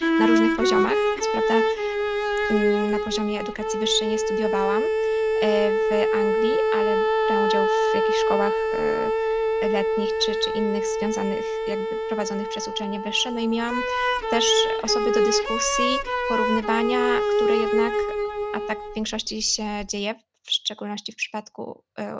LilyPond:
\new Staff \with { instrumentName = "violin" } { \time 4/4 \tempo 4 = 101 e'4 fis'8 gis'8 a'4 gis'4~ | gis'2 a'2~ | a'1~ | a'1~ |
a'1~ | a'2. b'4 | a'4 gis'4 cis''4 b'4 | gis'1 | }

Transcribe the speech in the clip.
na różnych poziomach. Co prawda na poziomie edukacji wyższej nie studiowałam e, w Anglii, ale brałam udział w jakichś szkołach e, letnich czy, czy innych związanych, jakby prowadzonych przez uczelnie wyższe. No i miałam też osoby do dyskusji, porównywania, które jednak, a tak w większości się dzieje, w szczególności w przypadku y,